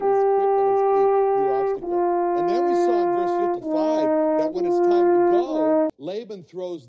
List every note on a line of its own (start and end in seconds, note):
0.00 1.80 G4
1.81 3.61 F4
3.61 4.52 D#4
4.55 5.45 F4
5.45 5.90 D#4